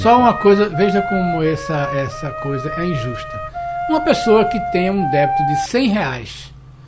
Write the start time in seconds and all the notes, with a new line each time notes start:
0.00 D#5
0.71 F5
1.42 C#5
2.09 D#5
3.52 F5
4.95 G5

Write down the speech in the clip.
Só uma coisa, veja como essa, essa coisa é injusta. Uma pessoa que tenha um débito de 100 reais